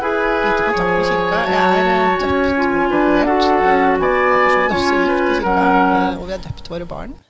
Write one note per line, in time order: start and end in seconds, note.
0.00 0.72 E4
0.00 1.42 G#4
0.00 0.72 B4
0.00 1.44 G#5
0.72 1.45 F3
0.72 2.89 C#5
1.42 2.18 F#3
1.42 2.51 F#4
1.42 2.17 A5
2.18 2.89 C#4
2.18 3.23 G#5
2.56 3.25 F4
2.89 3.62 D4
2.89 3.25 B4
3.23 4.70 F#4
3.23 3.97 A4
3.23 3.96 F#5
3.65 3.98 C#4
3.98 4.69 B3
3.98 4.70 D5
3.98 5.42 G#5
4.69 5.42 C#4
4.69 5.42 F4
4.69 5.06 C#5
5.07 5.41 B4
5.41 6.15 F#3
5.41 6.19 C#4
5.41 6.14 A#4
5.41 6.14 F#5